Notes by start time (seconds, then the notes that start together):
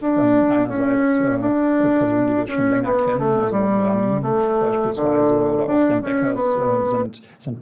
0.00 D4
0.68 C#4
1.40 D4
2.48 C#4
2.83 B3
3.18 A3
3.51 G3
4.22 A3
4.95 D3
5.66 D4
6.01 C#4
6.34 B3